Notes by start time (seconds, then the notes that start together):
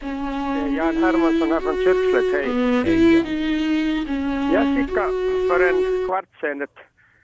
0.01 C#4
0.80 E4
1.60 F#4
2.44 B3
2.85 E4
3.24 D#4
4.06 C#4
4.88 F#4